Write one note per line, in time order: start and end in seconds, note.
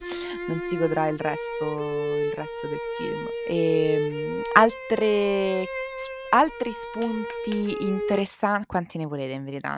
0.01 1.18 F4
1.18 1.77 A#4
1.78 2.37 A4
2.37 3.53 A#4
3.53 4.11 A4
4.11 4.67 A#4
4.67 6.44 C5
6.47 7.64 A#4
7.65 8.24 G#4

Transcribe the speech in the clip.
non si godrà il resto, il resto del film. E, um, altre altri spunti interessanti, quanti ne volete in verità?